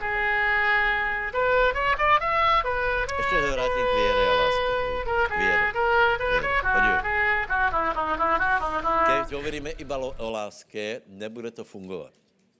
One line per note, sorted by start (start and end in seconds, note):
0.00 1.32 G#4
1.33 1.73 B4
1.73 1.96 C#5
1.98 2.20 D5
2.20 2.64 E5
2.64 3.07 B4
3.07 3.51 C#5
3.55 5.06 B4
5.06 5.28 A#4
5.29 5.73 G#4
5.74 6.18 A#4
6.19 6.41 B4
6.42 6.62 C#5
6.62 7.02 F#4
7.02 7.47 G#4
7.49 7.71 F#4
7.71 7.93 E4
7.95 8.17 D#4
8.17 8.39 E4
8.39 8.60 F#4
8.60 8.82 D#4
8.82 9.26 E4